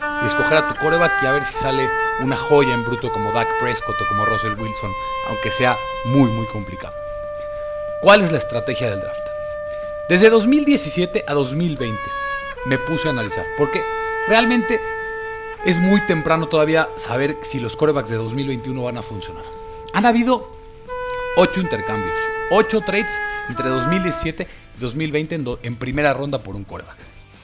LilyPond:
\new Staff \with { instrumentName = "oboe" } { \time 4/4 \tempo 4 = 79 d'4 g'4 a'4 ais'4 | a'4 d''4 c''2~ | c''4 d''2.~ | d''2.~ d''8 cis''8~ |
cis''8 b'4 a'2~ a'8~ | a'8 gis'4 a'2~ a'8~ | a'2.~ a'8 b'8~ | b'8 a'4. gis'4 e'4 | }